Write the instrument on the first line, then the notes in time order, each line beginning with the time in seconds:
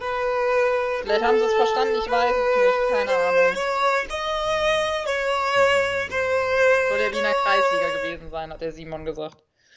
violin
0.00 B4
1.06 A4
2.07 B4
3.06 C5
3.55 C#5
4.10 D#5
5.06 C#5
6.10 C5
7.13 C#5